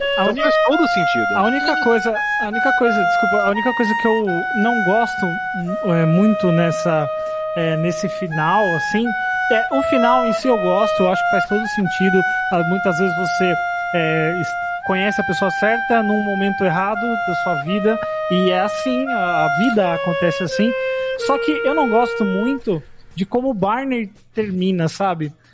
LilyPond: \new Staff \with { instrumentName = "clarinet" } { \time 4/4 \tempo 4 = 85 cis''8 dis''8 f''4 fis''4 gis''8 fis''8 | f''4 ais''4 fis''2 | dis''2.~ dis''8. gis''16~ | gis''8. fis''4 e''4 dis''4 f''16~ |
f''16 fis''16 gis''16 fis''4 f''2~ f''16~ | f''4 g''2. | f''4 dis''2 f''4 | cis''4 c''4 ais'2 | }